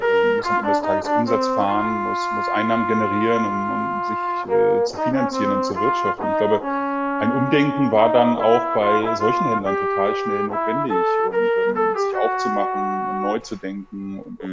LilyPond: \new Staff \with { instrumentName = "trombone" } { \time 4/4 \tempo 4 = 143 ais'4 f'8 d'8 dis'8 d'8 c'4 | f'1~ | f'2~ f'8. ais4 dis'16~ | dis'16 cis'8 c'4 f'4 dis'4 cis'16~ |
cis'2. dis'4 | e'4 f'8 e'8 f'4 g'4~ | g'4 e'4 a'4 ais'4 | a'8 g'8 fis'2. | }